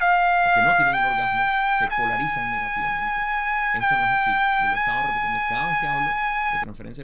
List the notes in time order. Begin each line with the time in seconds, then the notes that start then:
0.00 F5
0.93 G5
1.89 G#5
3.80 G5
4.74 G#5